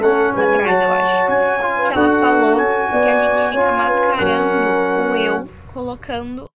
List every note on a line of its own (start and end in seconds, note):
0.00 0.32 A3
0.00 0.64 C#4
0.00 0.32 A4
0.00 0.34 F#5
0.34 0.66 G#3
0.34 0.66 B4
0.34 0.67 G#5
0.64 1.28 F#3
0.64 1.59 F#4
0.64 1.76 C#5
0.64 1.29 A5
1.28 1.92 C#4
1.28 1.93 G#5
1.61 1.93 F4
1.76 1.92 B4
1.94 2.57 D4
1.94 3.55 F#4
1.94 2.90 A4
1.94 2.57 F#5
2.57 2.89 C#4
2.57 4.16 G#5
2.91 3.54 B3
2.91 3.51 D5
3.51 4.18 C#4
3.51 4.17 F4
3.51 3.83 C#5
3.85 4.17 B4
4.16 5.47 F#3
4.16 5.45 C#4
4.16 5.45 A#4
4.16 5.44 F#5